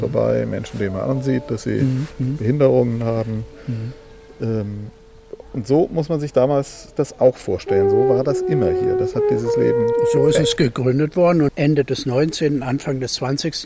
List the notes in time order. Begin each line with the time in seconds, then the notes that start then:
0.00 A4
7.66 G4
8.26 F#4
9.13 G#4
9.44 A#4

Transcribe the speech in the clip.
vorbei, Menschen, denen man ansieht, dass sie mhm. mhm. Behinderungen haben. Mhm. Ähm, und so muss man sich damals das auch vorstellen. So war das immer hier. Das hat dieses Leben. So ist es gegründet worden und Ende des 19., Anfang des 20.